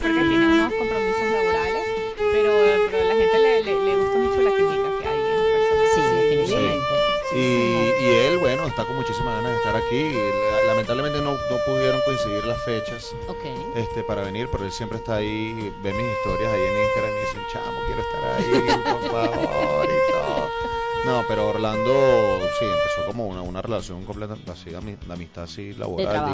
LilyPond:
\new Staff \with { instrumentName = "violin" } { \time 4/4 \tempo 4 = 83 e'4 a'2 gis'4 | a'4 g'2 a'4~ | a'4 d''4 c''2 | ais'2 c''4 d''4~ |
d''2 ais'2~ | ais'2 c''2 | ais'2. c''4 | ais'2 c''4 d''4 | }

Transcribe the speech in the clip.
porque tiene unos compromisos laborales, pero, pero a la gente le, le, le gusta mucho la química que hay en los personajes. Sí, Sí. definitivamente. Y, y él, bueno, está con muchísimas ganas de estar aquí. La- Lamentablemente no, no pudieron coincidir las fechas este para venir, pero él siempre está ahí, ve mis historias ahí en Instagram y me dicen, chamo, quiero estar ahí, por favor, y todo. No, pero Orlando, sí, empezó como una, una relación completa, así, de amistad así laboral,